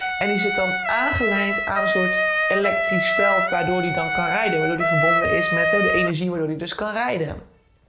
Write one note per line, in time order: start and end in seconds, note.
0.00 0.84 F#5
0.84 1.71 E5
1.75 2.62 D#5
2.63 3.47 E5
3.47 4.78 F#5
4.79 5.21 E5
5.21 6.08 D#5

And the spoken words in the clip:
en die zit dan aangelijnd aan een soort elektrisch veld, waardoor die dan kan rijden, waardoor die verbonden is met hè, de energie, waardoor die dus kan rijden.